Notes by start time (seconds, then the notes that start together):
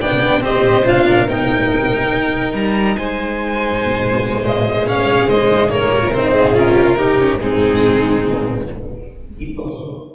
0.00 B3 D4 D5 G5
0.40 C4 G4 C5 D#5
0.85 D4 F4 F5
1.06 A#4
1.27 D#4 G5
2.53 G3 A#5
2.96 G#3 C5 G#5
4.43 G#4 D#5
4.86 C#4 C#5 F5
5.27 G#3 C5 D#5
5.68 A#3 A#4 C#5
5.91 G4
6.00 F4
6.12 C4 D#4 C5
6.33 G#4
6.54 C#4 F4 A#4
6.74 G4
6.87 F4
6.97 D#4 G4
7.18 C#4
7.38 G#3 C4 D#4 G#4